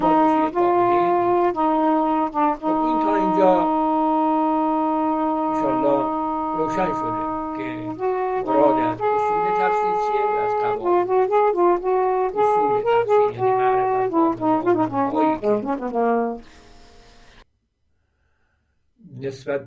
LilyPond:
\new Staff \with { instrumentName = "saxophone" } { \time 4/4 \tempo 4 = 117 dis'4 f'2 dis'4~ | dis'8 d'8 dis'2.~ | dis'1~ | dis'2.~ dis'8 fis'8~ |
fis'8 dis'4 gis'2~ gis'8~ | gis'4 f'8 fis'8 gis'8 f'8 fis'4 | gis'4 ais'8 gis'8 fis'4. e'8 | dis'8 f'16 dis'16 cis'8 dis'8 gis8 cis'16 b16 ais4 | }